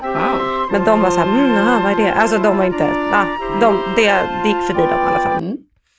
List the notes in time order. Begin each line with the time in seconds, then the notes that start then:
0.00 C4 G4 E5 G5
0.37 C6
0.67 F3 F4 C5 A5
2.05 F4
2.36 E4
2.70 D4 D5 A#5
3.37 E4 G4 C5
4.05 F4 A5
4.72 B3 D5 G5